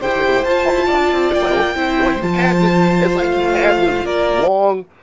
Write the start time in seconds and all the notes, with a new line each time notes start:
0.00 E4 G4 C5 G5
0.44 F4 A5
0.65 E4
0.86 D4 D5
1.11 C4
1.32 A#3 G5
1.75 C4 E4 C5
2.20 F3 F4 A5
3.19 A3 F5
4.04 A#3 A#4 D5